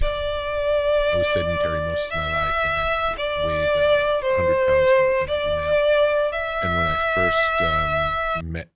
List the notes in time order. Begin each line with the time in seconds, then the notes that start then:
0.01 D5
2.10 E5
3.17 D5
4.22 C5
5.27 D5
6.32 E5